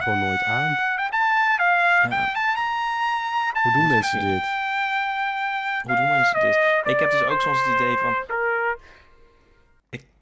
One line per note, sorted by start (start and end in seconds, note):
0.00 0.97 F#5
0.97 1.10 G5
1.12 1.59 A5
1.59 2.07 F5
2.10 2.35 G5
2.35 2.55 A5
2.55 3.53 A#5
3.55 4.02 A5
4.02 5.85 G5
5.87 6.34 F5
6.34 6.82 D#5
6.84 7.29 D5
7.29 8.27 C5
8.29 8.78 A#4